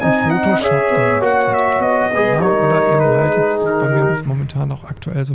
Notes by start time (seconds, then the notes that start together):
0.00 C4 D#4 D#5 G#5
0.30 F#5
0.58 C#4 G#4 C#5 E5
0.90 B3
1.19 A#3 F#4 F#5
1.53 E5
1.79 B3 D#5
2.12 G#4 B4
2.40 G3 D#4 A#4 C#5
2.99 G#3 B4
3.30 G#4
3.60 D#3 A#4
3.89 G4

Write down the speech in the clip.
in Photoshop gemacht hat oder so, ja. ne? Oder eben halt jetzt, bei mir ist momentan auch aktuell so